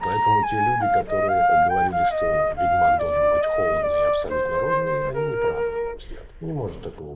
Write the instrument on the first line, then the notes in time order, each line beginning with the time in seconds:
flute
0.00 A#5
0.42 G#5
0.80 F5
1.07 D#5
1.28 F5
1.68 G5
1.91 F5
2.10 D#5
2.56 F5
2.98 D5
3.41 D#5
3.83 D5
4.29 C5
5.13 A#4